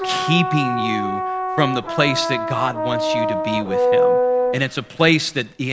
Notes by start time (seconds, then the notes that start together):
0.00 F#4
1.86 E4
2.74 D#4
3.67 B3